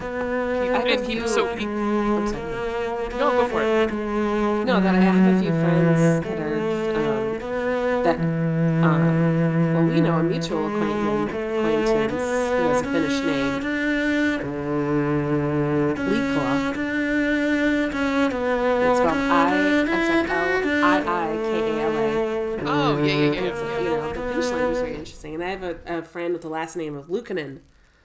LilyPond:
\new Staff \with { instrumentName = "cello" } { \time 4/4 \tempo 4 = 77 b4. ais8 gis4 ais4 | b8 a8 gis4 fis4 e4 | a4. b4 e4.~ | e4. gis4 a4 b8~ |
b8 cis'4 d'4 d4.~ | d8 cis'4 d'4. cis'8 b8~ | b8 cis'8 d'8 e'8 fis'8 d'8 a4~ | a4 d4 ais4 b4 | }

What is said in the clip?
peep. I have a and he few- so he I'm sorry, go ahead. no go for it. No, that I have a few friends that are um that um well we know a mutual acquaintance acquaintance who has a Finnish name. Liikala. And it's spelled I I'm sorry, L I I K A L A. oh yeah yeah yeah And it's yeah. you know, the Finnish language is very interesting. And I have a, a friend with the last name of Lukanen.